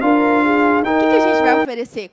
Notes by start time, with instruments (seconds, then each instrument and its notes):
0.00 tuba D4, trombone F4, horn A#4, trumpet F5
0.44 horn G#4
0.82 tuba D#4, trombone D#4, horn A#4, trumpet G5